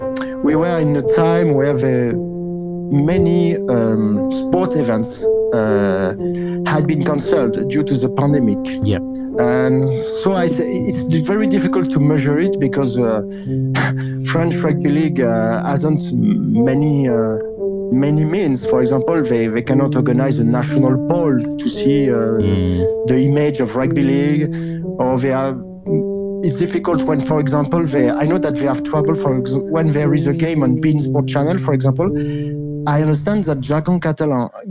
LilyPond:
\new Staff \with { instrumentName = "tuba" } { \time 4/4 \tempo 4 = 58 c'8 b8 a4 f4 g4 | c'8 b8 a8 g8 f4 g4 | c'4 a4 b4 c'4 | g4 c4 f2 |
ais8 a8 g4 a4 d4 | d'4 gis4 a4 e4 | fis4 g4 c'4 d'4 | g4 e8 dis8 c4 d4 | }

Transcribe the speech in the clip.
we were in a time where the many um, sport events uh, had been cancelled due to the pandemic. Yep. And so I say it's very difficult to measure it because uh, French rugby league uh, hasn't many uh, many means. For example, they, they cannot organize a national poll to see uh, mm. the image of rugby league, or they are. It's difficult when, for example, they. I know that they have trouble for when there is a game on beIN Sport Channel, for example. I understand that Dragon Catalan